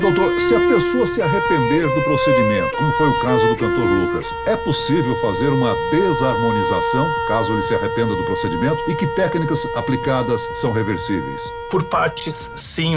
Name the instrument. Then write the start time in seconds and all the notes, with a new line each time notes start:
violin
0.00 F4
1.20 A#4
1.82 C5
2.72 A#4
3.27 A4
3.60 F4
4.22 A#4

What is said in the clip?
doutor, se a pessoa se arrepender do procedimento, como foi o caso do cantor Lucas, é possível fazer uma desarmonização, caso ele se arrependa do procedimento? E que técnicas aplicadas são reversíveis? Por partes, sim,